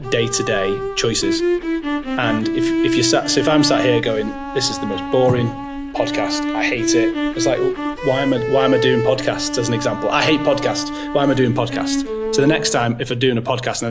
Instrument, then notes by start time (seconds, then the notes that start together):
viola
0.03 G4
1.21 E4
1.39 F4
1.62 E4
1.82 D4
2.03 C4
2.21 D4
2.41 E4
3.22 D4
4.02 C#4
5.96 D4
6.77 E4
7.14 D4
7.34 E4
7.53 F#4
7.76 D4
7.97 B4
8.34 A4
9.16 D4
11.69 C#4
12.05 A3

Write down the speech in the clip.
day to day choices. And if if you sat, so if I'm sat here going, this is the most boring podcast, I hate it. It's like, why am I why am I doing podcasts? As an example, I hate podcasts. Why am I doing podcasts? So the next time, if I'm doing a podcast and